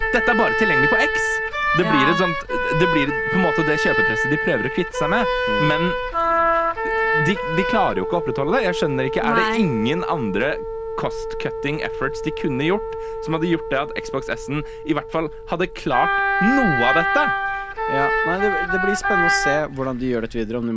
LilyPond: \new Staff \with { instrumentName = "oboe" } { \time 4/4 \tempo 4 = 98 a'2~ a'8 d''8 cis''4 | b'4 a'2. | b'2 e'4 a'4 | b'4 a'2.~ |
a'1~ | a'1~ | a'2 g'2~ | g'4 a'4 g'8 fis'8 g'4 | }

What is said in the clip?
Dette er bare tilgjengelig på X. Det Ja. blir et sånt Det blir på en måte det kjøpepresset de prøver å kvitte seg med. Men de, de klarer jo ikke å opprettholde det. Jeg skjønner ikke, Er Nei. det ingen andre cost-cutting efforts de kunne gjort, som hadde gjort det at Xbox S-en i hvert fall hadde klart noe av dette? Ja, nei, det, det blir spennende å se hvordan de gjør dette videre, om de